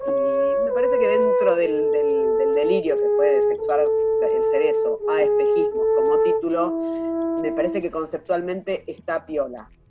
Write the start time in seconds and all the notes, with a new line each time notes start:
0.00 C#5
0.69 B4
1.61 A4
2.85 G#4
3.58 A4
5.00 G#4
5.71 A4
6.43 E4